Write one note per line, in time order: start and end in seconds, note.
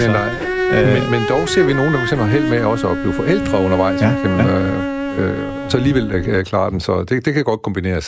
0.00 0.40 F4
0.43 0.83 F#4
0.83 1.46 G#4
1.46 1.68 F#4
1.71 2.14 F4
2.15 2.56 D#4
2.56 6.39 C#4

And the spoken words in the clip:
End dig. Øh, men, men dog ser vi nogen, der for eksempel har held med også at blive forældre undervejs. Ja, for eksempel, ja. øh, øh, og så alligevel øh, klare den, så det, det kan godt kombineres.